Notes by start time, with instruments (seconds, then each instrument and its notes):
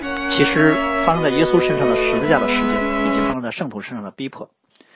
0.00 cello A#3, viola C#4, violin C#5 F#5
0.56 violin E5
1.10 cello B3, viola F#4, violin B4 D#5
1.67 cello A3
2.23 cello G#3, viola B3, violin E5
2.79 viola C#4